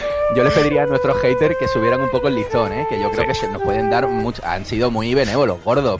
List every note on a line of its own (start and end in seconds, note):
0.00 0.71 D5
0.71 1.42 B4
1.42 2.12 C5
2.12 2.48 B4
2.49 3.56 A4
3.57 4.28 G4